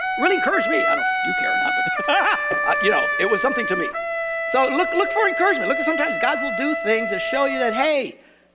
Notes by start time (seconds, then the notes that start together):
0.00 F#5
0.52 E5
0.97 F#5
1.95 D5
3.93 E5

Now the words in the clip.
really encouraged me. I don't know if you care or not, but uh, you know, it was something to me. So look, look for encouragement. Look at sometimes God will do things that show you that, hey,